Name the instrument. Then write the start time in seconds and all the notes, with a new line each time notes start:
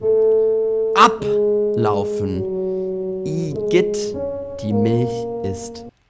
tuba
0.01 A3
1.18 G#3
2.32 F#3
3.53 G#3
4.13 C#4
4.71 A#3